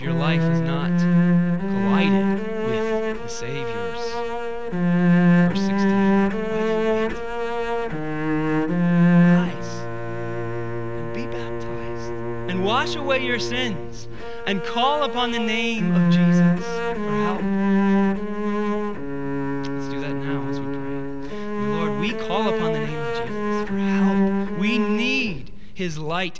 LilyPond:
\new Staff \with { instrumentName = "cello" } { \time 4/4 \tempo 4 = 76 e4 f4 g4 a4 | ais2 f4 g4 | a4 ais4 dis4 f4 | ais,1~ |
ais,2 ais2 | f4 ais8 gis8 g4 gis4 | cis2. gis4 | a4 ais8 gis8 g4 gis4 | }